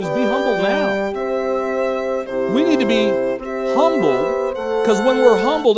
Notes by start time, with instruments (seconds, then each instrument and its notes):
0.00 bassoon B3, horn G4 D5, violin G5
0.56 bassoon G3
1.13 bassoon C4, horn C5, violin E5
2.25 bassoon C3, horn E4 G4, violin C5
3.37 bassoon C4, horn G4 C5
3.44 violin E5
3.97 bassoon B3
4.54 bassoon A3, horn A4, violin F#5